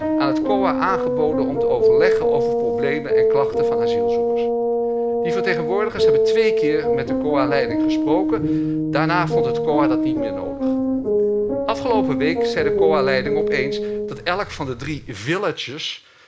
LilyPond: \new Staff \with { instrumentName = "tuba" } { \time 4/4 \tempo 4 = 136 dis'4 c'4 b4 c'8 ais8 | a4 ais2 a4 | ais1~ | ais4. a2 ais8 |
c'8 d'8 ais8 dis'4. dis4~ | dis4 ais4 dis'4 cis'4 | c'4 gis4 cis'4 c'4 | ais8 gis8 g4 gis2 | }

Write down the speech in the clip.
aan het COA aangeboden om te overleggen over problemen en klachten van asielzoekers. Die vertegenwoordigers hebben twee keer met de COA-leiding gesproken. Daarna vond het COA dat niet meer nodig. Afgelopen week zei de COA-leiding opeens dat elk van de drie villages